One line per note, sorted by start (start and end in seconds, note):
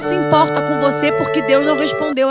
0.00 1.06 D3
0.00 1.61 A4
0.00 1.08 D5
0.00 1.08 F#5
1.06 2.13 A3
1.06 2.13 C#5
1.06 2.13 E5
1.61 2.13 G4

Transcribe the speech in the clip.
se importa com você porque Deus não respondeu